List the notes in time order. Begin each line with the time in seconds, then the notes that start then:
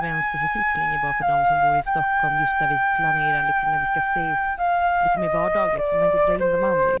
0.00 G#5
1.21 F5
1.85 G5
4.58 F5
5.16 D#5
5.77 D5
6.39 C5